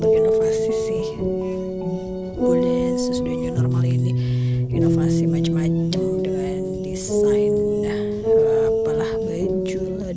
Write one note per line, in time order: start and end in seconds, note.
0.00 1.18 A3
1.18 2.36 F#3
2.39 3.55 B3
3.55 4.73 B2
4.73 5.91 E3
5.91 7.07 F#3
7.07 8.22 G#3
8.22 9.40 A3
9.42 10.01 F#3